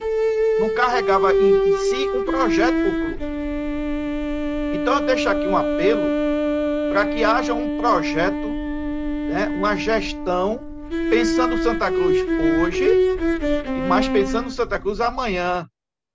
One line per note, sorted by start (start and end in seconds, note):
0.00 0.90 A4
0.90 2.26 G4
2.26 3.17 E4
3.18 10.90 D4
10.90 11.81 E4
11.82 12.26 F#4
12.26 12.72 E4
12.72 13.18 F#4
13.19 13.40 E4
13.40 13.63 D4
13.64 14.55 C4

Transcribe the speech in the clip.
Não carregava em, si um projeto para o clube. Então, eu deixo aqui um apelo para que haja um projeto, né, uma gestão pensando Santa Cruz hoje, e mais pensando Santa Cruz amanhã,